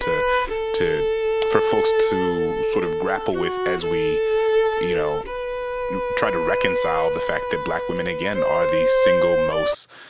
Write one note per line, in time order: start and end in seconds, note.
0.00 0.48 B4
0.48 3.33 A4
3.33 3.81 F#4
3.81 5.24 A4
5.26 8.33 B4
8.33 9.51 C5
9.51 9.74 D5